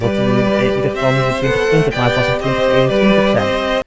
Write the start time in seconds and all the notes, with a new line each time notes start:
0.00 G3 G4 B4 D5
0.94 C4 C5 E5
1.41 B3 A4 F#5
1.68 A3
1.90 B3 G4 D5 G5
2.40 C4 C5 D#5
2.87 G3 B4 D5
3.37 C4 C5 D#5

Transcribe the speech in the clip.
Dat die in, in ieder geval niet in 2020, maar pas in 2021 zijn.